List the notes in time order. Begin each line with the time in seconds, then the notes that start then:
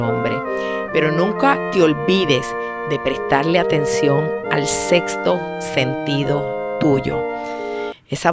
0.00 A3 C4 C5 F5
0.44 G3 A#4 D#5
0.87 F3 F4 D5
0.93 A4
1.35 D#5
1.77 A#3 A#4 D5
3.10 G#3
3.51 G3 A#3 D#5
4.42 G#3 D4 F5
4.85 G3
5.30 F3 D#4 G5
5.75 D#3
6.18 G#3 C5 F5
7.05 A#3 D4 A#4
7.55 G#4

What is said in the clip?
hombre. Pero nunca te olvides de prestarle atención al sexto sentido tuyo. Esa